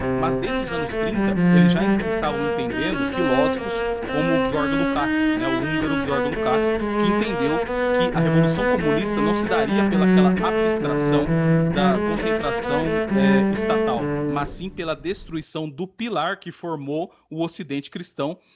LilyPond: \new Staff \with { instrumentName = "cello" } { \time 4/4 \tempo 4 = 133 c4 c'8 ais8 a8 g8 f4 | g8 a8 ais4 dis'8 cis'8 c'4 | ais4 c'4 cis'4 dis'4 | e'8 dis'8 cis'8 b8 a4 gis4 |
ais4 b4 e4 b8 a8 | gis4 a8 g8 fis4 a4 | d4 e4 fis8 gis8 a8 ais8 | b8 a8 g4 a4 d4 | }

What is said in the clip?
mas desde os anos 30 eles já estavam entendendo filósofos como o Georg Lukács, né, o húngaro Georg Lukács, que entendeu que a revolução comunista não se daria pelaquela abstração da concentração é, estatal, mas sim pela destruição do pilar que formou o Ocidente cristão,